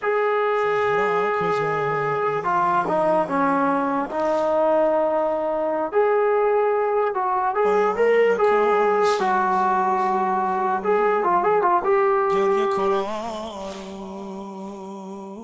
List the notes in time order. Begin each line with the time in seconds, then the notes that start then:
0.02 G#4
2.44 F4
2.87 D#4
3.27 C#4
4.10 D#4
5.91 G#4
7.14 F#4
7.54 G#4
7.96 A#4
8.37 G#4
9.19 F#4
10.83 G#4
11.23 F4
11.43 G#4
11.62 F4
11.84 G4